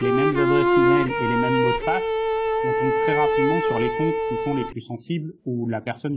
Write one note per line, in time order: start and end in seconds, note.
0.00 0.34 G4
0.34 1.06 F4
1.08 1.80 A#4
1.81 4.70 A4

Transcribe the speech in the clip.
les mêmes adresses email et les mêmes mots de passe, on tombe très rapidement sur les comptes qui sont les plus sensibles où la personne